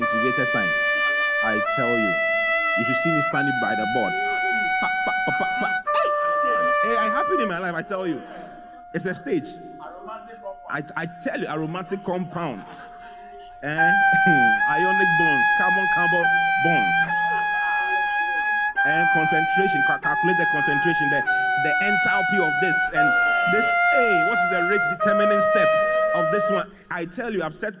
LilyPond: \new Staff \with { instrumentName = "trumpet" } { \time 4/4 \tempo 4 = 72 d''2 e''2 | fis''2. d''4~ | d''4 f''2.~ | f''1~ |
f''8 g''4 gis''2 g''8~ | g''8 gis''2 g''4. | gis''4. fis''2 f''8~ | f''2 dis''2 | }